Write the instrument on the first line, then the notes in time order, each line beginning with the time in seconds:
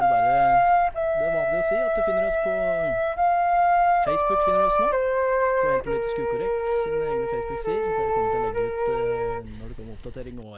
flute
0.00 F5
0.94 E5
3.16 F5
4.05 D5
4.92 C5
5.85 A#4
7.64 A4
8.53 A#4